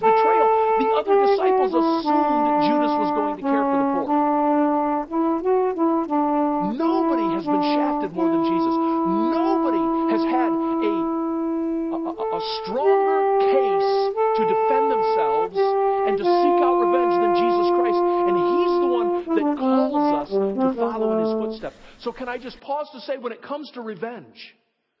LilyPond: \new Staff \with { instrumentName = "saxophone" } { \time 4/4 \tempo 4 = 89 a'4. g'8 fis'8 e'8 d'4~ | d'4 cis'4 d'4. e'8 | fis'8 e'8 d'4 e'4 d'4 | e'1~ |
e'2 a'4 g'4~ | g'4 a'2 g'4 | f'1~ | f'8 e'16 d'16 c'8 d'8 g8 c'16 ais16 a4 | }